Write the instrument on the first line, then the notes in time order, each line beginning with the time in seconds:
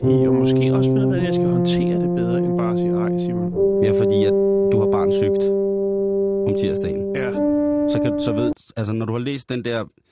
tuba
0.02 C3
1.16 F3
3.54 G3
7.33 D4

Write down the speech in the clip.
i, og måske også finde ud af, hvordan jeg skal håndtere det bedre, end bare at sige, ej Simon. Ja, fordi at du har barn sygt om tirsdagen. Ja, Så, kan, så ved, altså når du har læst den der,